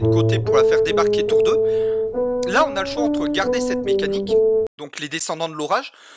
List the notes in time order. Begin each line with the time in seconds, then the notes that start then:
0.00 A2
0.45 A3
0.87 G#3
1.27 A3
2.13 B3
2.54 C#4
2.95 D4
3.43 B3
3.85 G3
4.28 A3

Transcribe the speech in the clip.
de côté pour la faire débarquer tour 2. Là, on a le choix entre garder cette mécanique, donc les descendants de l'orage,